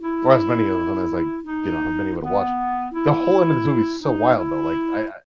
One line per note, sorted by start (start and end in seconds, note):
0.00 1.43 E4
1.43 2.17 D#4
2.21 2.91 B3
2.91 4.00 E4
4.00 4.36 D#4
4.36 5.09 E4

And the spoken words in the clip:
or as many of them as I you know have been able to watch. The whole end of this movie is so wild though. Like I, I